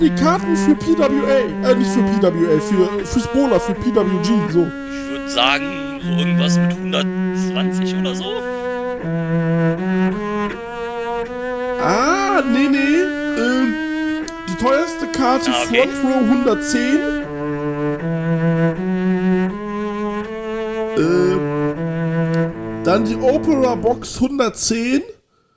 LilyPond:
\new Staff \with { instrumentName = "cello" } { \time 4/4 \tempo 4 = 80 f8 g8 gis4 g4 gis4 | ais4 gis4 cis'2 | f4 fis2 b4 | e4 fis8 gis8 ais4 b4 |
cis'4 d'4 dis'4 e'4~ | e'4 cis'4 d'4 d4 | e4 fis4 gis4 a4 | d4 e4 a,2 | }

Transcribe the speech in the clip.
die Karten für PWA? Äh, nicht für PWA, für, fürs Bowler, für PWG, so. Ich würde sagen, so irgendwas mit 120 oder so. Ah, nee, nee. Ähm, die teuerste Karte Ah, okay. Front Row 110. Äh, dann die Opera Box 110.